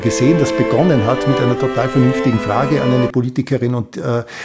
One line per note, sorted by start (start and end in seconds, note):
0.00 0.78 A3
0.00 0.80 E4
0.00 1.15 A4
0.00 0.78 C5
0.78 1.53 B3
0.78 1.55 D4
0.78 1.56 D5
1.15 1.93 G4
1.53 2.31 C4
1.53 2.33 C4
1.53 2.74 E5
1.93 2.31 A4
2.31 3.10 G#3
2.31 3.10 B3
2.31 3.09 B4
2.74 3.10 D5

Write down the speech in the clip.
gesehen, das begonnen hat mit einer total vernünftigen Frage an eine Politikerin und äh,